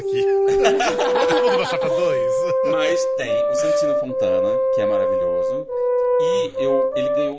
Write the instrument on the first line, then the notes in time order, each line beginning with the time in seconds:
horn
0.00 G4
0.85 B4
1.67 C5
3.26 D5
4.07 C5
5.68 B4
6.53 C5
6.91 D5